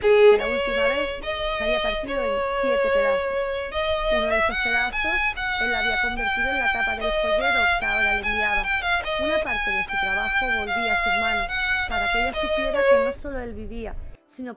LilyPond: \new Staff \with { instrumentName = "violin" } { \time 4/4 \tempo 4 = 146 gis'4 cis''2 dis''4~ | dis''4 cis''2.~ | cis''4 dis''4. e''8 fis''4 | gis''4 fis''2 g''4~ |
g''4 dis''4 f''4 g''4 | gis''4 g''8 f''8 dis''4 gis''4 | g''2 f''2 | fis''4 f''4 dis''4 cis''4 | }